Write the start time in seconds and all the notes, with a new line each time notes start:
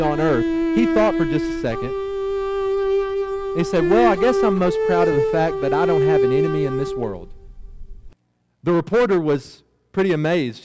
0.00 E4
1.70 G4
3.77 F4
4.15 G4
4.63 A4
5.46 G4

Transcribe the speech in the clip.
on earth? He thought for just a second. He said, Well, I guess I'm most proud of the fact that I don't have an enemy in this world. The reporter was pretty amazed.